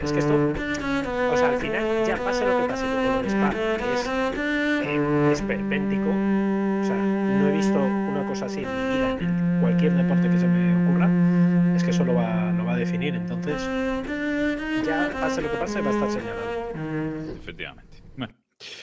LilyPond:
\new Staff \with { instrumentName = "cello" } { \time 4/4 \tempo 4 = 111 d4 d'8 cis'8 b4 a4 | b4 c'4 g8 a8 b8 c'8 | d'4 d4 g2~ | g1 |
c'4 f2.~ | f1~ | f4 c'4 d'4 dis'8 d'8 | c'8 ais8 gis4 ais4 dis4 | }